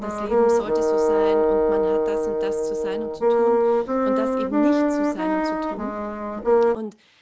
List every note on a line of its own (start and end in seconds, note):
0.00 0.29 G#3
0.29 0.61 A#3
0.66 3.19 D#3
3.19 3.84 A#3
3.86 4.50 C4
4.50 5.14 D4
5.17 5.77 D#4
5.77 6.41 G#3
6.44 6.75 A#3